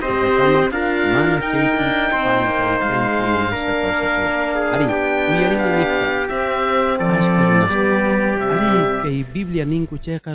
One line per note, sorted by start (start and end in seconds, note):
0.00 0.70 C4
0.00 0.72 G4
0.00 0.71 C5
0.00 0.70 D#5
0.70 1.40 D4
0.70 1.41 F4
0.70 2.11 A#4
0.70 1.41 F5
1.41 1.75 D#4
1.41 3.50 D#4
1.41 2.80 G5
1.76 2.11 D4
2.11 2.45 C4
2.11 3.51 C5
2.45 2.80 A#3
2.80 3.51 G#3
2.80 4.87 F5
3.50 4.89 A#3
3.50 6.29 D4
3.50 4.55 A#4
4.55 4.89 G#4
4.87 6.28 B3
4.87 6.98 G4
4.87 5.57 G5
5.58 6.27 F5
6.28 7.68 C4
6.28 6.99 C4
6.28 6.98 E5
6.98 7.67 F3
6.98 7.68 A4
6.98 8.39 D5
7.67 8.36 G3
7.67 8.38 B3
7.67 9.09 G4
8.36 9.06 C3
8.36 9.08 G3
8.36 9.10 E5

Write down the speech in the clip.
qillqakaman mana chaypi pantaykanchu munasqa kawsaqay. Ari, uyarini niqta ashka runasta. Ari kay Biblia ninku chayqa